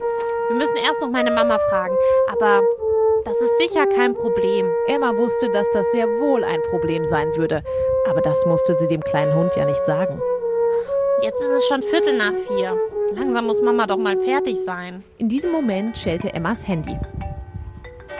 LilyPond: \new Staff \with { instrumentName = "horn" } { \time 4/4 \tempo 4 = 130 ais'2~ ais'8 dis''8 d''4 | c''4 ais'4 a'4 ais'4 | g'4 ais'2.~ | ais'1~ |
ais'8 c''2. cis''8~ | cis''2 b'8 ais'4 cis''8~ | cis''8 b'4 gis'4 fis'8 b'8 a'8 | gis'8 fis'8 gis'4 fis'2 | }